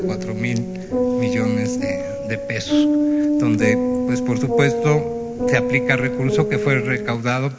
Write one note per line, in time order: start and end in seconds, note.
0.00 0.90 F#3
0.91 1.79 B3
1.79 2.68 C#4
2.68 3.58 D4
3.59 4.48 B3
4.48 5.38 A#3
5.39 6.26 B3
6.26 7.15 G#3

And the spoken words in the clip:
cuatro mil millones de pesos, donde, pues por supuesto, se aplica recurso que fue recaudado